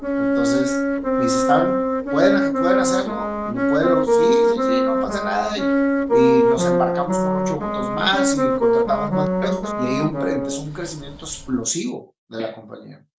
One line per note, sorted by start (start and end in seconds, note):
0.00 1.01 C#4
1.03 2.04 C4
2.05 2.52 C#4
2.52 3.03 C4
3.06 3.54 G#3
3.54 3.79 C#4
3.82 4.06 C4
4.06 4.56 A#3
4.56 5.06 C4
5.08 5.56 G#3
5.56 6.06 C#4
6.09 6.56 A#3
6.56 7.07 F3
7.07 7.57 F#3
7.59 8.09 G#3
8.12 8.36 C#4
8.36 8.59 C4
8.59 8.84 A#3
8.86 9.10 G#3
9.10 9.60 F#3
9.61 10.11 G#3
10.11 10.61 C#3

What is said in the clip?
Entonces me dice, ¿están, pueden, pueden hacerlo? ¿Lo pueden? Sí, sí, sí, no pasa nada. Y, nos embarcamos con ocho motos más y contratamos más. Y ahí empezó un crecimiento explosivo de la compañía.